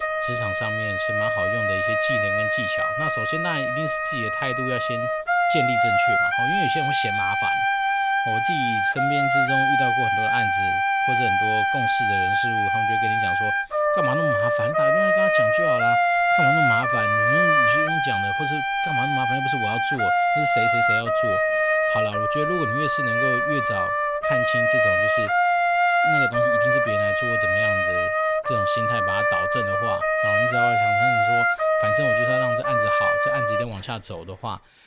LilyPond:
\new Staff \with { instrumentName = "trumpet" } { \time 4/4 \tempo 4 = 57 dis''1~ | dis''4 f''4 g''2~ | g''8 f''8 g''2.~ | g''4 d''4 dis''4 f''4 |
d''4 g''2 f''4 | dis''4 d''2 dis''4 | f''4 d''8 dis''4. d''4~ | d''8 dis''8 f''4 dis''4 d''4 | }